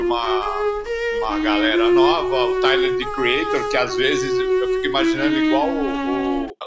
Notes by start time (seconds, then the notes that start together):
0.00 F4
0.23 F#4
0.41 G#4
0.85 A#4
1.29 D#4
1.71 F4
2.17 F#4
3.01 G#4
3.88 F#4
4.97 E4
5.16 D#4
5.59 C#4